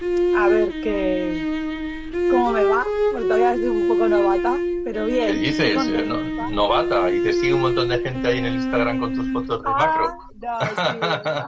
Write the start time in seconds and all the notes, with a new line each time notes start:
0.00 F4
0.69 D#4
2.13 F4
2.44 G4
2.82 G#4
3.18 F#4
3.53 F4
4.93 D#4
6.68 F4
8.11 C4